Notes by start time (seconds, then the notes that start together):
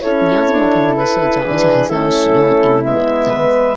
0.00 C#4 E4 A4 C#5
0.51 D4
0.96 E4 B4
1.43 E3 D4 G#4
1.89 A3 C#4 E4 A4
2.83 G#3 B3 E5
3.29 B4